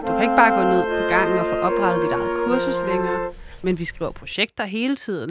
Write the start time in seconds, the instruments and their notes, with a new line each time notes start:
0.00 bassoon A3, clarinet C4, oboe C5, flute F5
0.86 clarinet F4, flute D#5
1.67 bassoon A#3, flute C#5
2.08 oboe A#4
2.48 bassoon F3, flute C5
2.89 oboe A4